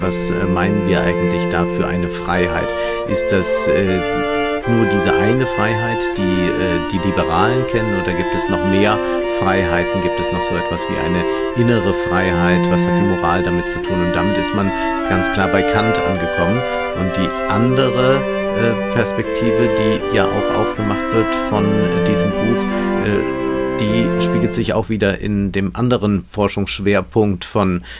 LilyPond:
<<
  \new Staff \with { instrumentName = "violin" } { \time 4/4 \tempo 4 = 78 c''2. d''4 | c''4 f''4 g''4 a''4 | ais''2 a''2 | ais''2. a''4~ |
a''2 ais''4 a''8 g''8 | f''4 g''8 f''8 e''4 d''4~ | d''4 c''4 d''4 e''4 | d''2 c''2 | }
  \new Staff \with { instrumentName = "violin" } { \time 4/4 a'2. ais'4 | c''4 d''4 c''2 | d''4 c''2 d''4~ | d''2 c''2~ |
c''2 d''4 e''4 | d''2~ d''8 c''4. | b'4 a'4 g'8 f'8 e'4 | a'4 g'8 f'8 e'4 f'4 | }
  \new Staff \with { instrumentName = "viola" } { \time 4/4 f'1~ | f'8 g'8 a'4 g'4 f'4~ | f'4 g'4 f'2~ | f'2 g'4 f'4~ |
f'2. e'4 | a'4 g'2.~ | g'4 e'4 d'4 c'4~ | c'4 b4 g4 a4 | }
  \new Staff \with { instrumentName = "cello" } { \time 4/4 f2. ais4 | a4 d'4 e'4 f'4 | d'4 e'4 f'8 e'8 d'8 c'8 | ais2 e'4 f'4 |
f4 f'4 d'4 cis'4 | d'8 c'8 b4 c'4 g4~ | g4 a4 b4 c'4 | f4 g4 c4 f4 | }
>>